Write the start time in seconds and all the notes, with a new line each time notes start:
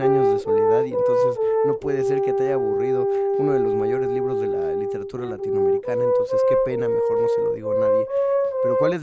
0.00 G4
0.45 A4
0.91 B4
1.35 A4
1.81 G4
5.15 F#4
5.38 G4
5.83 B4
6.28 C5
6.69 A#4
7.62 C5
8.06 C#5
8.51 C5